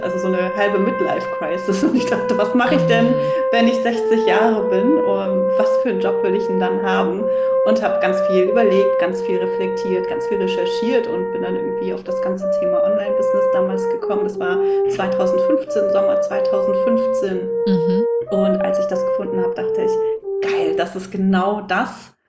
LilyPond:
\new Staff \with { instrumentName = "horn" } { \time 4/4 \tempo 4 = 92 c''2. b'4 | c''2 a'4 b'4 | c''4 ais'2 c''4 | d''4 c''4 ais'2~ |
ais'2~ ais'8 c''8 d''4 | c''4 ais'8 gis'8 g'4 c''4 | d''4 c''4. ais'4. | dis''8 d''8 c''8 ais'8 a'4 g'4 | }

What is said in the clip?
also so eine halbe Midlife-Crisis. Und ich dachte, was mache ich denn, mhm. wenn ich 60 Jahre bin? Und was für einen Job will ich denn dann haben? Und habe ganz viel überlegt, ganz viel reflektiert, ganz viel recherchiert und bin dann irgendwie auf das ganze Thema Online-Business damals gekommen. Das war 2015, Sommer 2015. Mhm. Und als ich das gefunden habe, dachte ich, geil, das ist genau das,